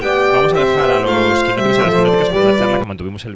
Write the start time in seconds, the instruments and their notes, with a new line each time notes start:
0.00 double bass B3, horn G4, flute D5, violin G5
0.53 double bass C4, flute C5, violin E5
0.79 double bass B3
1.03 double bass A3, horn F4, violin F5
1.54 double bass G3, horn G4, violin E5
1.83 double bass F3, horn A4
2.05 violin D5
2.31 double bass G3, horn G4, flute B4
2.58 horn F4